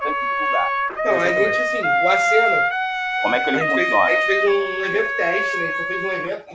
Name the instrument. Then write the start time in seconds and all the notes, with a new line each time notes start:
trumpet
0.00 C#5
0.95 D#5
1.82 F5
2.70 F#5
3.60 D#5
4.47 C#5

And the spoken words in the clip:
tem que divulgar. Então, a gente, assim, o Acena, Como é que a ele gente, fez, funciona. a gente fez um evento teste, né? A gente só fez um evento